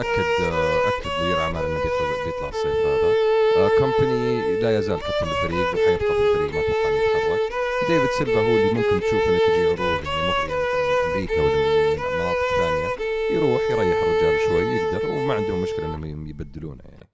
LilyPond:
\new Staff \with { instrumentName = "violin" } { \time 4/4 \tempo 4 = 120 ais'4 b'4 cis''4 b'4~ | b'4 a'2.~ | a'2 d''8 cis''8 b'8 a'8 | gis'4 a'2 b'4~ |
b'8 a'4 gis'8 a'4. b'8 | cis''4 b'4. a'4. | b'2 a'2~ | a'1 | }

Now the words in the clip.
أكد آه، أكد مدير أعمال إنه بيخرج بيطلع الصيف هذا آه، كومباني لا يزال كابتن الفريق وحيبقى في الفريق ما أتوقع إنه يتحرك ديفيد سيلفا هو اللي ممكن تشوف انه تجي عروض يعني مغرية مثلا من أمريكا ولا من من مناطق ثانية يروح يريح الرجال شوي ويقدر وما عندهم مشكلة إنهم يبدلونه يعني.